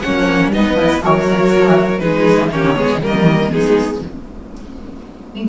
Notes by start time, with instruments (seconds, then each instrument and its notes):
0.00 cello A#3, viola C#4, violin C#5 F#5
0.52 cello B3, viola D#4, violin B4 D#5
0.77 viola E4
1.01 cello F#3, viola F#4, violin A#4 C#5
1.98 cello G#3, viola D#4, violin G#4 B4
2.49 cello A#3, viola C#4, violin G4 C#5
2.75 cello G#3, viola B3, violin G#4
3.01 cello G3, viola A#3, violin A#4 D#5
3.51 cello G#3, viola B3, violin D#4 G#4